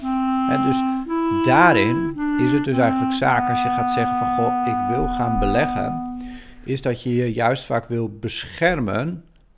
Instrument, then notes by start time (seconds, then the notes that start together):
clarinet
0.00 C4
1.06 E4
2.13 D4
2.68 C4
3.21 B3